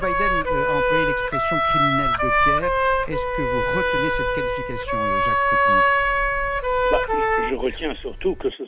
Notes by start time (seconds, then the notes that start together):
0.00 C#5
0.45 B4
1.31 E5
2.18 D5
2.61 C5
3.11 B4
4.86 C#5
6.62 B4
7.08 A4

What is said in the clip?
Biden a employé l'expression criminel de guerre. Est-ce que vous retenez cette qualification, Jacques Rupnik bah, je retiens surtout que ce